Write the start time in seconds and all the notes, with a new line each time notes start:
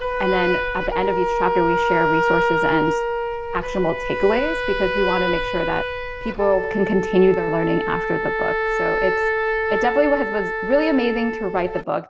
0.00 B4
0.90 A#4
3.62 B4
6.37 A4